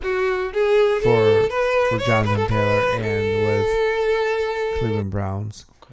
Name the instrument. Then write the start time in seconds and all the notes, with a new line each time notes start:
violin
0.02 F#4
0.53 G#4
1.01 A4
1.49 B4
1.98 C#5
2.25 B4
2.35 A4
2.50 B4
3.02 A4